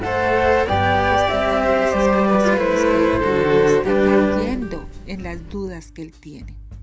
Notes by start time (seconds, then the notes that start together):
0.00 A3 A4 C5 F#5
0.64 B3 G4 D5 G5
1.28 C4 E5
1.63 C5
1.91 G3 D5
2.27 B4
2.44 F4
2.56 A3 E4 C5
3.19 D3 F#4 A4
3.84 G3 D4 G4 B4